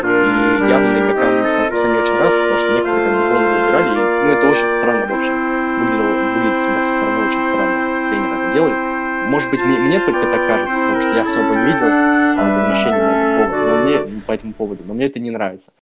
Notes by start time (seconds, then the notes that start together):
0.00 A#2 D4 F4 A#4
0.58 G3 G4
1.12 C4 D#4 D#5
1.43 A4
1.68 A#3 F4 A#4 D5
2.83 A3 C5 F5
3.94 A#3 D5
4.52 G5
5.09 C4 E4 C5
9.56 F4 A5
10.11 B3 D5 G5
10.66 C4 E4 C5
10.94 A#4
11.24 C#4 A4 A5
11.54 G5
11.79 D4 F#5
12.36 G3 B4 E5
12.65 C#4
12.80 B3
12.89 A3 C#4 A4
13.48 D3 F#4 D5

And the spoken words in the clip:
И явно игрокам Сан-Хосе не очень нравилось, потому что некоторые как бы голову убирали. И, ну, это очень странно, в общем. Выглядел, выглядит всегда со стороны очень странно, как тренер это делает. Может быть, мне, мне только так кажется, потому что я особо не видел а, на этот повод, но мне, по этому поводу, но мне это не нравится.